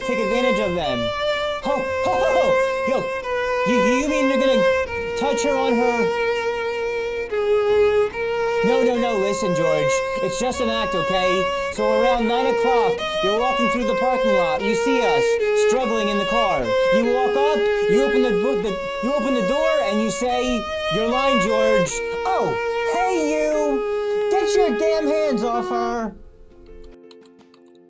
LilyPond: \new Staff \with { instrumentName = "violin" } { \time 4/4 \tempo 4 = 74 c''4 d''4 c''2 | b'4 c''4 ais'2~ | ais'4 gis'4 ais'4 c''4~ | c''4 cis''4. c''8 ais'4 |
dis''8 cis''8 c''4 ais'4 gis'8 cis''8~ | cis''8 c''8 gis'2 cis''4~ | cis''4 dis''4 cis''8 c''8 ais'4~ | ais'4 gis'2~ gis'8 fis'8 | }